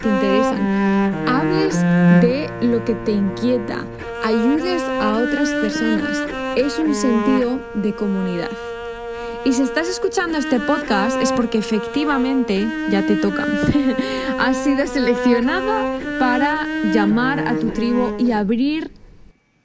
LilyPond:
\new Staff \with { instrumentName = "cello" } { \time 4/4 \tempo 4 = 105 c'4 g4 dis4 f4 | ais,2. ais4 | c'4 d'4 dis'8 d'8 c'8 ais8 | gis4 ais2.~ |
ais2 dis'8 d'8 c'4 | ais2 dis'4~ dis'16 d'8. | c'2 b4 c'4 | d'4 dis'4 dis4 gis4 | }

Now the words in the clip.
te interesan, hables de lo que te inquieta, ayudes a otras personas. Es un sentido de comunidad. Y si estás escuchando este podcast es porque efectivamente ya te toca. Has sido seleccionada para llamar a tu tribu y abrir